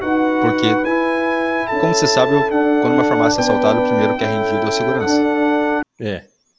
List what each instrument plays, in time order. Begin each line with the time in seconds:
0.00 tuba D#4, trombone F#4, horn B4, trumpet F#5
0.84 tuba E4, trombone E4, trumpet G#5
1.67 tuba C#4, horn A4, trumpet A5
2.49 tuba D4, trombone D4, trumpet F#5
3.35 tuba B3, horn B4, trumpet G5
4.18 tuba C#4, trombone E4, horn A4
5.00 trombone D4, tuba D4, trumpet F#5